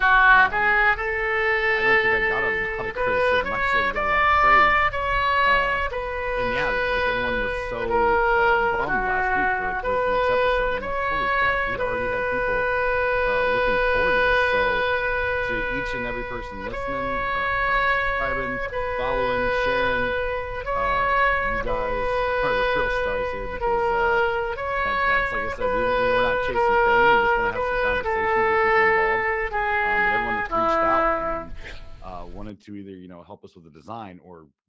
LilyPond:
\new Staff \with { instrumentName = "oboe" } { \time 4/4 \tempo 4 = 61 fis'8 gis'8 a'2 b'8 cis''8 | d''4 cis''4 b'2 | ais'4 fis'4 b'4 cis''4 | b'1~ |
b'4 cis''2 b'4~ | b'4 cis''4 b'2 | ais'4 cis''4 b'4 ais'4 | b'8 a'4. gis'4 e'4 | }